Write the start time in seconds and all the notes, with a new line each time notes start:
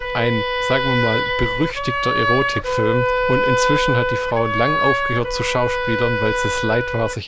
0.00 B4
1.74 C#5
2.64 B4
4.34 C#5
5.23 B4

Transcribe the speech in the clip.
Ein, sagen wir mal, berüchtigter Erotikfilm. Und inzwischen hat die Frau lang aufgehört zu Schauspielern, weil es es leid war, sich